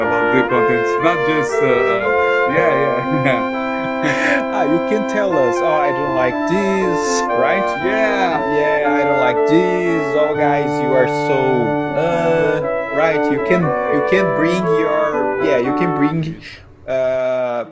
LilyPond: <<
  \new Staff \with { instrumentName = "trumpet" } { \time 4/4 \tempo 4 = 119 ais'4 c''4 d''4 e''4 | f''4 g''2.~ | g''2~ g''8 a''8 g''8 a''8~ | a''2~ a''8 g''4.~ |
g''8 a''4 f''4 e''4.~ | e''8 fis''2.~ fis''8~ | fis''4 e''4 fis''8 e''8 d''4~ | d''4 cis''4 b'4 a'4 | }
  \new Staff \with { instrumentName = "horn" } { \time 4/4 f'2 ais'2 | c''4 d''4 c''2~ | c''1~ | c''8 e''4 a'4 d''4 c''8 |
ais'8 a'2.~ a'8~ | a'1 | b'4. a'4. b'4~ | b'4 a'4 g'4 fis'4 | }
  \new Staff \with { instrumentName = "trombone" } { \time 4/4 d'4 f'2 g'4 | f'2. e'4~ | e'2~ e'8 f'4.~ | f'8 e'4 f'2 e'8~ |
e'4. d'2 cis'8~ | cis'8 d'2.~ d'8~ | d'4 e'4 d'8 e'8 fis'4 | e'2 d'8 e'8 fis'4 | }
  \new Staff \with { instrumentName = "tuba" } { \time 4/4 ais4 a4 ais4 a8 g8 | a4 ais4 c'2~ | c'2~ c'8 f'4. | e'8 d'8 cis'8 d'8 c'8 ais4 c'8~ |
c'8 cis'4 d'4 a4.~ | a8 d2~ d8 d'8 cis'8 | b8 a8 cis'4 d'8 cis'8 b8 a8 | g8 e8 a4 b8 cis'8 d'4 | }
>>